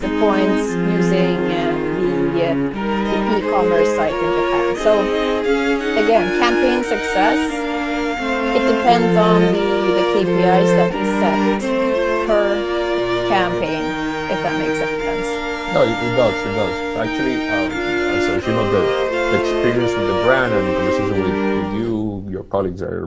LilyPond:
<<
  \new Staff \with { instrumentName = "violin" } { \time 4/4 \tempo 4 = 88 gis'1 | ais'4 c''4 cis''4 dis''4 | f''8 fis''8 gis''4 fis''4 f''4~ | f''4. dis''8 d''4 c''4 |
ais'4 c''4 d''2 | g''2 f''2~ | f''4 g''4 f''4 dis''4 | f''8 dis''8 d''4 c''4 ais'4 | }
  \new Staff \with { instrumentName = "violin" } { \time 4/4 dis'4 f'2. | ais'8 dis''16 ais'16 gis'4 ais'4 gis'4~ | gis'4 ais'2. | c''4 a'4 ais'4 a'4 |
ais'4 c''4 ais'2~ | ais'1~ | ais'2. c''4~ | c''4 ais'4 g'2 | }
  \new Staff \with { instrumentName = "viola" } { \time 4/4 c'2. cis'4 | dis'2 f'4 dis'4 | cis'8 dis'8 f'4 dis'4 d'4 | c'4 f'2. |
d'4 c'8 f'2~ f'8 | dis'2 d'2~ | d'4 dis'4 f'4 g'4 | f'2 dis'4 d'4 | }
  \new Staff \with { instrumentName = "cello" } { \time 4/4 gis4 f4 dis4 cis4 | g4 gis4 ais4 c'4 | cis'4 d'4 dis'4 ais4 | a4 f4 ais4 f4 |
g4 a4 ais4 ais,4 | dis2 ais2~ | ais4 dis'4 d'4 c'8 ais8 | a4 ais4 c'4 g4 | }
>>